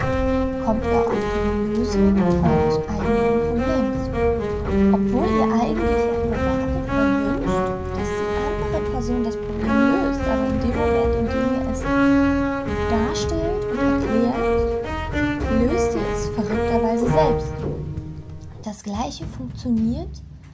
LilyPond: \new Staff \with { instrumentName = "double bass" } { \time 4/4 \tempo 4 = 109 c'4. ais8 gis4. g8 | f8 dis4 ais4 c'4 ais8 | gis8 g4 a4 ais4 c'8~ | c'8 cis'4 fis4 gis4.~ |
gis4. cis'4 c'4 ais8~ | ais8 c'4 cis'4. gis4~ | gis4 cis'8 c'8 ais4 dis'8 d'8 | c'8 ais8 gis4 ais4 dis4 | }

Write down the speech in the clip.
kommt ihr auf die Lösung eures eigenen Problems. Obwohl ihr eigentlich erwartet oder wünscht, dass die andere Person das Problem löst. Aber in dem Moment, in dem ihr es darstellt und erklärt, löst ihr es verrückterweise selbst. Das gleiche funktioniert